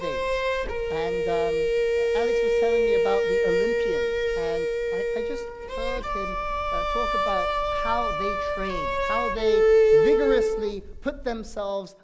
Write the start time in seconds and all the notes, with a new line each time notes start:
0.00 C5
0.68 A#4
5.68 C5
6.03 D5
8.69 C#5
9.37 A4